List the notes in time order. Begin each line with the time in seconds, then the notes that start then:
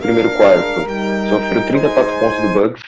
0.00 A#3 D4 A#4 F5
0.45 G#3
0.86 G3 D#4 G5
1.72 G#3 C5 G#5